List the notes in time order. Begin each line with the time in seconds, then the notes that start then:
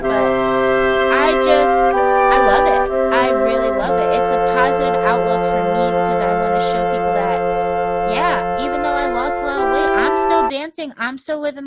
0.00 C3 G4 C5 E5
0.97 C4
1.46 F5
1.91 B3 D5 G5
2.88 C4 C5 E5
3.82 F3 A4 F5
8.60 F4
9.54 E4 G4 G5
10.03 A5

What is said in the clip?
but i just i love it i really love it it's a positive outlook for me because i want to show people that yeah even though i lost a lot of weight i'm still dancing i'm still living